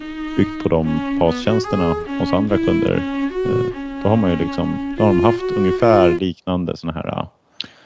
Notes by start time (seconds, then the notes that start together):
0.00 D#4
0.84 C#4
1.26 B3
1.45 F#4
1.63 G#4
2.06 C#4
2.49 E4
2.92 C#4
3.30 F#4
3.73 C#4
4.97 F4
5.38 F#4
5.79 F4